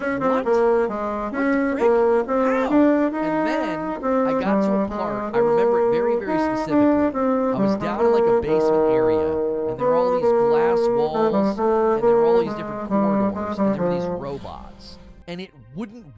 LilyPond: \new Staff \with { instrumentName = "bassoon" } { \time 4/4 \tempo 4 = 135 cis'8 c'8 ais4 gis4 cis'4 | ais4 c'4 d'4 dis'4~ | dis'4 c'4 g4 gis4 | ais2 dis'4 d'4 |
c'4 g8 gis8 ais4 dis4~ | dis2 b4 ais4~ | ais4 a8 g8 a4 ais4 | gis4 g4 gis8 g8 f4 | }